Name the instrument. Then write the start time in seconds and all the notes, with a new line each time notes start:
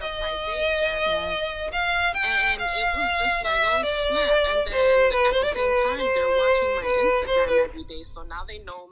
violin
0.00 D#5
1.72 F5
2.14 G5
2.58 F5
3.44 E5
3.82 D5
4.71 C5
5.11 B4
5.32 C5
5.43 D5
5.54 B4
5.98 C5
6.82 B4
7.26 C5
7.47 B4